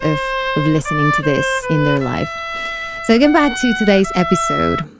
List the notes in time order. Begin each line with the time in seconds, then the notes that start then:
0.00 C5
0.84 D5
1.22 C5
1.62 B4
2.00 E5
3.21 F#5
4.03 E5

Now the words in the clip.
of of listening to this in their life so, getting back to today's episode,